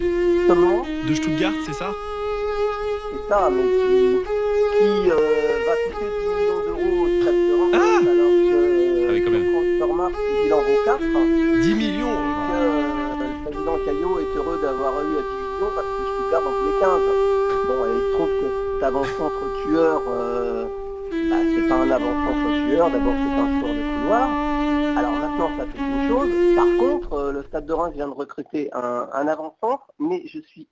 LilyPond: \new Staff \with { instrumentName = "viola" } { \time 4/4 \tempo 4 = 71 f'4 dis'4 gis'2 | fis'4 gis'4 ais'4 gis'4 | f'1 | gis'4 e'4 d'2 |
g'1~ | g'1~ | g'4 e'4 d'4 cis'4 | d'2~ d'8 cis'8 f'4 | }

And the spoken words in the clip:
Comment? De Stuttgart, c'est ça? C'est ça, mais qui qui euh, va coûter 10 millions d'euros au stade de Reims, ah alors que euh, ah il en vaut 4. 10 millions Et que euh, le président Caillot est heureux d'avoir eu à 10 millions parce que Stuttgart en voulait 15. Bon, et il se trouve que cet avant-centre tueur, bah, c'est pas un avant-centre tueur, d'abord c'est un joueur de couloir. Alors maintenant, ça c'est une chose. Par contre, le Stade de Reims vient de recruter un, un avant-centre, mais je suis